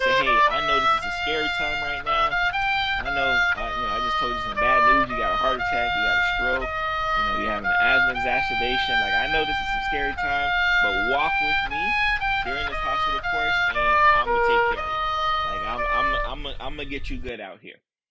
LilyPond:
\new Staff \with { instrumentName = "oboe" } { \time 4/4 \tempo 4 = 118 c''8 d''8 e''4 f''2 | e''8 f''8 g''4 f''4 dis''4~ | dis''4 d''4 dis''4 f''4~ | f''4 dis''2 f''4 |
g''1 | f''2 g''4 gis''4 | g''8 f''8 dis''4 f''4 d''4 | ais'4 dis''2 d''4 | }